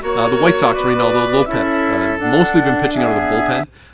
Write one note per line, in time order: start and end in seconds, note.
0.00 0.74 A#3
0.00 1.45 F#4
0.00 0.74 C#5
0.00 0.73 C#5
0.73 1.46 B3
0.73 1.46 B4
0.73 1.45 D5
1.45 2.18 C#4
1.45 2.19 E4
1.45 2.94 A4
1.45 2.17 E5
2.19 3.63 D4
2.19 2.92 D4
2.19 2.92 F#5
2.92 3.64 B3
2.92 3.64 G#4
2.92 3.64 E5